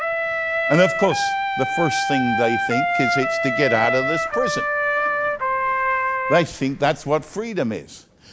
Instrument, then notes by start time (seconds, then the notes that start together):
trumpet
0.00 E5
1.10 G5
2.70 F5
3.21 E5
4.31 D5
5.40 C5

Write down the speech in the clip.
And of course, the first thing they think is it's to get out of this prison. They think that's what freedom is.